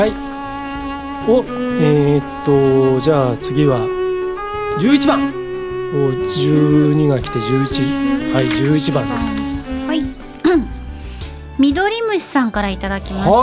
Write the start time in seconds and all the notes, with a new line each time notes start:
0.00 C#4
1.47 B3
1.94 C#4
3.41 F#4
4.36 G#4
4.83 C#4
5.30 F#4
7.25 G#4
7.71 C#4
8.18 D#4
8.66 C#4
9.64 C4